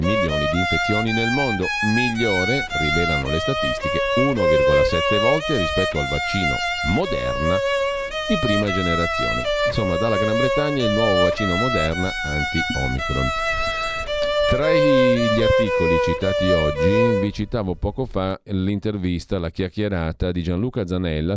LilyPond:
\new Staff \with { instrumentName = "violin" } { \time 4/4 \tempo 4 = 111 cis''8 dis''8 f''4 g''4 gis''4 | fis''4 f''4 dis''4 cis''4 | c''4 cis''4 dis''4 f''4~ | f''4 cis''2 dis''4 |
e''4. d''8 cis''2 | d''4 e''4 fis''2 | e''2 d''4 c''4 | d''8 c''8 b'4 d''4 b'4 | }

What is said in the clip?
milioni di infezioni nel mondo, migliore, rivelano le statistiche, 1,7 volte rispetto al vaccino Moderna di prima generazione. Insomma, dalla Gran Bretagna il nuovo vaccino Moderna anti-Omicron. Tra gli articoli citati oggi vi citavo poco fa l'intervista, la chiacchierata di Gianluca Zanella